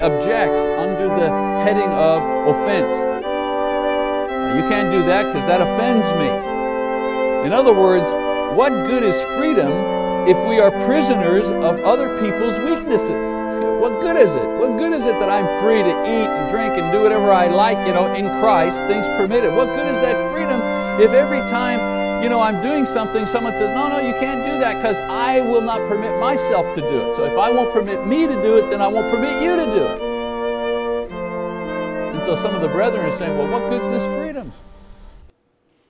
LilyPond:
<<
  \new Staff \with { instrumentName = "violin" } { \time 4/4 \tempo 4 = 56 a'4 b'4 c''4 d''4 | e''4 d''4 c''4 d''4 | e''4 d''2 e''4 | c''2 d''4 e''4 |
d''4 e''8 f''8 g''4 f''4~ | f''4 e''2. | c''4 d''4 c''4 f''8 dis''8 | d''4 c''4 d''8 c''8 ais'8 c''8 | }
  \new Staff \with { instrumentName = "flute" } { \time 4/4 fis'4 g'4. fis'8 g'4~ | g'1~ | g'4 a'4 g'8 f'8 e'4~ | e'4 a'4 g'2~ |
g'2 c''2 | b'4 g'2. | a'4 f'2.~ | f'4. dis'8 d'2 | }
  \new Staff \with { instrumentName = "horn" } { \time 4/4 d'2 c'4 d'4 | c'4 b4 c'4 d'4 | c'2 b2 | a4 e'4 d'4. c'8~ |
c'8 b8 c'8 d'8 e'4 d'8 c'8 | d'4 c'2.~ | c'4 ais4 c'2 | ais4 a2 g4 | }
  \new Staff \with { instrumentName = "bassoon" } { \time 4/4 d4 g4 a4 b4 | c'4 g4 a4 b4 | c'4 fis4 g4 gis4 | a2 b4 c'4 |
g4 c4 e8 f8 g4~ | g4 c2. | f4 ais4 gis4 a4 | ais4 f4 fis4 g4 | }
>>